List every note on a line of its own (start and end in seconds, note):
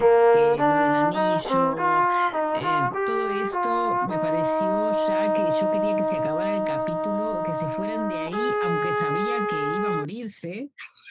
0.00 0.57 A#3
0.57 1.14 D4
1.14 1.43 D#4
1.47 1.77 C4
1.77 2.32 F4
2.32 2.62 D#4
2.62 2.92 F4
2.94 3.52 G4
3.52 4.09 F4
4.09 8.31 D#4
8.31 10.05 G#4